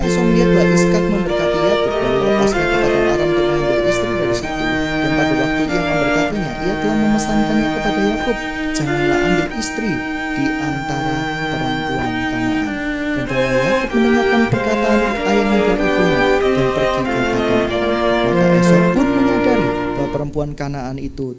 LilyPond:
<<
  \new Staff \with { instrumentName = "violin" } { \time 4/4 \tempo 4 = 95 c''2 d''4 dis''4 | f''8 dis''8 d''2 g''4~ | g''4 f''4 g''2~ | g''2 f''4 g''4~ |
g''1~ | g''4 gis''4 g''4 f''4~ | f''4 g''4 dis''4 f''8 dis''8 | d''4 c''4 ais'2 | }
  \new Staff \with { instrumentName = "violin" } { \time 4/4 a'2 ais'2 | c''4 ais'2.~ | ais'1~ | ais'1~ |
ais'1~ | ais'4 c''4 g'4 c''4 | ais'8 gis'8 g'2 f'4~ | f'1 | }
  \new Staff \with { instrumentName = "viola" } { \time 4/4 f'2. g'4 | f'2. dis'4~ | dis'4 d'4 dis'2~ | dis'2 f'4 dis'4~ |
dis'1~ | dis'1 | d'2 c'2 | ais4. a8 d'2 | }
  \new Staff \with { instrumentName = "cello" } { \time 4/4 f2 ais4 a8 g8 | a4 ais4 ais,4 dis4~ | dis4 ais4 dis2~ | dis4 dis'4 d'4 dis'4~ |
dis'4 dis2 dis'4 | d'4 c'4 ais4 gis4 | ais4 b4 c'4 a4 | ais4 f4 ais,2 | }
>>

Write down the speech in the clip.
Esau melihat bahwa Iskak memberkati Yakub dan melepasnya ke padang Aram untuk mengambil istri dari situ, dan pada waktu ia memberkatinya, ia telah memesankannya kepada Yakub, "Janganlah ambil istri di antara perempuan Kanaan." Dan bahwa Yakub mendengarkan perkataan ayahnya dan ibunya dan pergi ke padan Aran. Maka Esau pun menyadari bahwa perempuan Kanaan itu